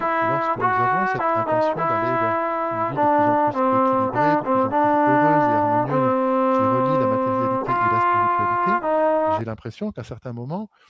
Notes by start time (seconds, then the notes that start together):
0.00 E4
0.60 F#4
1.19 E4
1.47 D#4
1.77 E4
2.95 D4
3.53 C4
4.14 D4
4.44 C4
4.70 D4
5.89 C4
7.67 F4
8.82 D#4